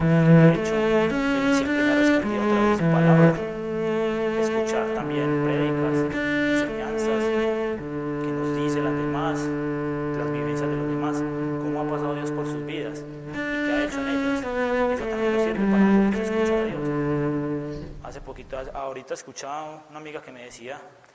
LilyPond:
\new Staff \with { instrumentName = "cello" } { \time 4/4 \tempo 4 = 108 e4 a4 cis'4 d'4 | gis4 e4 a2~ | a4 d2 d'4 | a2 d2~ |
d1~ | d1 | d'4 cis'4 b4 a4 | g4 a4 d2 | }